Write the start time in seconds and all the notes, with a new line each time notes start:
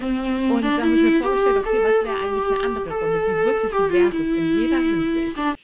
0.00 C4
0.62 D4
0.82 E4
1.23 G4
1.65 A4
2.05 G4
2.90 A4
3.72 G4
3.89 F4
4.11 E4
5.36 D4